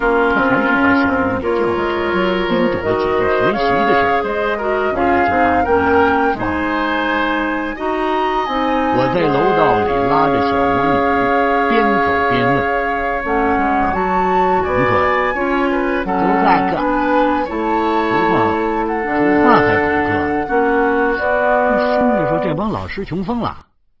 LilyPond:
<<
  \new Staff \with { instrumentName = "flute" } { \time 4/4 \tempo 4 = 85 ais'2 cis''2 | dis''4 f''4 dis''4 f''4 | g''4 gis''2 ais''4 | gis''4 fis''4 f''2~ |
f''2~ f''8. fis''4 a''16~ | a''8. gis''2 fis''4 gis''16~ | gis''8. a''2 fis''4~ fis''16~ | fis''2 d''2 | }
  \new Staff \with { instrumentName = "oboe" } { \time 4/4 f'2 ais'2~ | ais'8 c''8 cis''4 c''8 ais'8 gis'4 | ais'4 c''2 dis''4~ | dis''4 c''4 cis''2~ |
cis''1~ | cis''8. d''4 cis''8 b'8 a'4 b'16~ | b'8. cis''2 a'4~ a'16~ | a'4 fis'2. | }
  \new Staff \with { instrumentName = "clarinet" } { \time 4/4 cis'2 f'2 | fis'4 gis'4. fis'8 f'8 dis'8 | cis'4 dis'2 fis'4 | dis'4 gis'2.~ |
gis'2~ gis'8. cis'4 fis'16~ | fis'4.~ fis'16 f'4 cis'4 d'16~ | d'8. e'2~ e'16 d'4~ | d'4 cis'4 b2 | }
  \new Staff \with { instrumentName = "bassoon" } { \time 4/4 ais8 c'8 cis'8 c'8 ais8 gis8 fis8 f8 | dis4 cis4 gis4 cis'8 c'8 | ais4 gis2 dis'4 | c'4 gis4 cis'2~ |
cis'2~ cis'8. a8 gis8 fis16~ | fis8. b4 cis'4 fis4 b16~ | b8. a2~ a16 d4~ | d4 ais4 b2 | }
>>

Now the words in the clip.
他还是把小魔女叫了出来，叮嘱了几句学习的事后来就把我们俩给放了。我在楼道里拉着小魔女，边走边问：“哎，我说补什么课呀？图画课。图画，图画还补课？我心里说这帮老师穷疯了